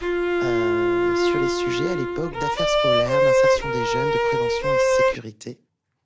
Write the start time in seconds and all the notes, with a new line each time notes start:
0.01 F4
2.33 A#4
2.56 D5
3.07 C5
3.60 A#4
4.62 C5